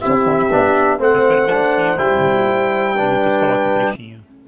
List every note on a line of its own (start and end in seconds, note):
0.00 0.49 C4
0.00 0.49 E4
0.00 0.98 G4
0.00 0.99 E5
0.49 0.98 B3
0.49 0.99 D4
0.98 1.97 A3
0.98 1.48 C4
0.98 2.95 C5
0.98 1.98 F#5
1.49 1.97 D4
1.97 3.94 G3
1.97 2.95 E4
1.97 3.94 G5
2.95 3.95 D4
2.95 3.94 B4